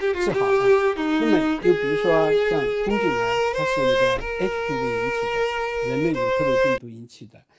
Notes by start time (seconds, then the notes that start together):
0.00 G4
0.13 F4
0.33 G4
0.96 D#4
1.61 G#4
2.89 A#4
3.54 C5
4.20 A#4
6.14 C5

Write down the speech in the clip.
治好了。那么又比如说像宫颈癌，它是那个 HPV 引起的，人类乳头瘤病毒引起的。